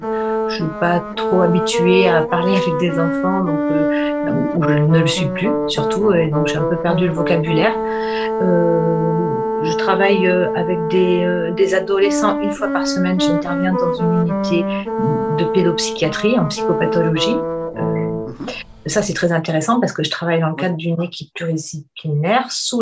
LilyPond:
\new Staff \with { instrumentName = "bassoon" } { \time 4/4 \tempo 4 = 105 a4 gis4 a4 ais4 | b4 cis'4 d'2 | d8 e8 fis8 d8 a8 a,8 d8 e8 | fis8 d8 a2.~ |
a1~ | a4 d'4 cis'4 d'8 cis'8 | b8 a8 g4 a2 | gis4 a4 e4 a,4 | }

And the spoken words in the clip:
Euh, je ne suis pas trop habituée à parler avec des enfants, donc, euh, ou je ne le suis plus surtout, et donc j'ai un peu perdu le vocabulaire. Euh, je travaille euh, avec des, des, adolescents une fois par semaine. J'interviens dans une unité de pédopsychiatrie en psychopathologie. Mhm. Ça, c'est très intéressant parce que je travaille dans le cadre d'une équipe pluridisciplinaire sous